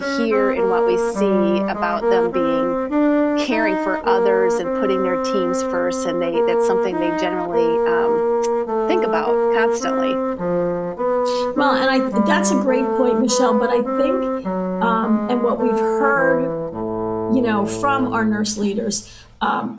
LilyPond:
\new Staff \with { instrumentName = "bassoon" } { \time 4/4 \tempo 4 = 104 cis'8 c'8 ais4 g4 gis8 ais8 | c'4 d'4 dis'4 ais4 | c'2. ais4 | dis'4 ais2 a4 |
ais4 c'4 f4 b4 | c'4 g4 a4 b4 | c'4 fis4 gis4 a4 | e4 a,2. | }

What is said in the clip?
hear and what we see about them being caring for others and putting their teams first, and they that's something they generally um, think about constantly. Well, and I that's a great point, Michelle. But I think, um, and what we've heard you know, from our nurse leaders. Um,